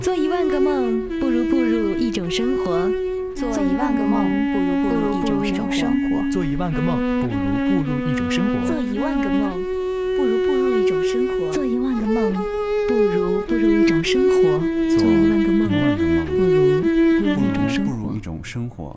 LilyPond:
\new Staff \with { instrumentName = "viola" } { \time 4/4 \tempo 4 = 107 fis'2 e'2 | fis'2 cis'2~ | cis'1 | b4 cis'4 b2 |
cis'4 fis'2.~ | fis'4~ fis'16 gis'16 a'8 gis'2 | e'4 fis'4 e'2 | d'8 e'8 fis'4 e'8. d'16 cis'4 | }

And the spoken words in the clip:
做一万个梦，不如步入一种生活。做一万个梦，不如步入一种生活。做一万个梦，不如步入一种生活。做一万个梦，不如步入一种生活。做一万个梦，不如步入一种生活。做一万个梦，一万个梦，不如步入一种生活。步入一种生活。